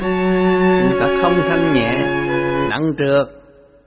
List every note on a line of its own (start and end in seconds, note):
0.00 0.91 F#3
0.00 1.83 F#4
0.00 2.27 C#5
0.00 0.93 A5
0.92 1.81 C#4
0.92 2.72 G#5
1.81 2.72 C#3
1.81 2.72 F4
2.27 2.72 B4